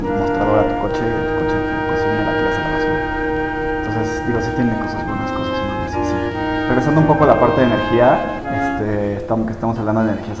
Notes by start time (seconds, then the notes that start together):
0.00 A#3 D4 A#4
0.07 F5
0.85 D#3 D#4 G5
4.64 D#4
5.06 C4 C5
5.48 G#5
5.91 D4 F4 A#4
6.32 D#4 G5
6.95 D4
7.16 C4 C5
7.35 A#3
7.58 G#3 G#5
8.41 C#3 C#4 G#4 F5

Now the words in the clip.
mostrador a tu coche y de tu coche a tu cocina y la tiras a la basura. Entonces, digo, sí tiene cosas buenas, cosas malas y así. Regresando un poco a la parte de energía, este, estamos, que estamos hablando de energías